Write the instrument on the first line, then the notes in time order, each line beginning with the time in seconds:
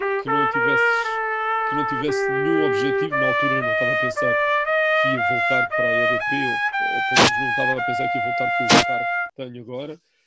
trumpet
0.00 G4
0.27 A4
0.53 A#4
1.03 A4
2.07 G4
3.10 D5
3.61 D#5
4.16 D5
4.65 D#5
5.17 F5
5.70 D#5
6.20 G#5
6.72 G5
7.24 G#5
7.77 F5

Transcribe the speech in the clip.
que não que não tivesse nenhum objetivo, na altura eu não estava a pensar que ia voltar para a EDP, ou, ou pelo menos não estava a pensar que ia voltar com o cargo que tenho agora,